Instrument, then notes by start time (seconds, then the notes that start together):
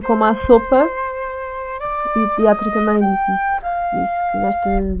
flute
0.02 C5
1.79 D5
2.37 D#5
3.00 G5
3.62 F5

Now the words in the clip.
coma a sopa e o pediatra também disse isso, disse que nestas